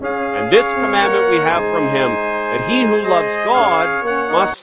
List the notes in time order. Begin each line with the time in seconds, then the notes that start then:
0.00 C#4 G#4 F5
0.50 G#4 C#5
0.75 C4
1.00 A#3 A#4 F#5
1.49 G#3 D#4 C5 G#5
3.03 G#4 D#5
3.53 C#4 C#5 F5
4.01 A#3 C#4 F#5
4.28 D#4